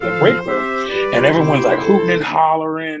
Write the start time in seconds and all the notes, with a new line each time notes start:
0.00 F3 A4 C5 F5
0.44 C4 G4 E5
0.88 G3 B4 D5
1.12 F4
1.34 C3 E4 G4 C5
1.80 A3 A4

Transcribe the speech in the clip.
the break room, and everyone's like hooting and hollering.